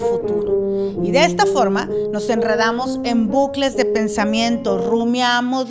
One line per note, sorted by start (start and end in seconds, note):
0.00 0.22 A#3
0.22 0.45 G#3
0.46 0.93 G3
0.96 1.39 F3
1.39 1.85 G3
1.87 2.34 G#3
2.34 2.79 A#3
2.79 3.25 C4
3.28 3.73 C#4
3.73 4.18 G#3
4.18 4.64 C#4
4.65 5.10 A#3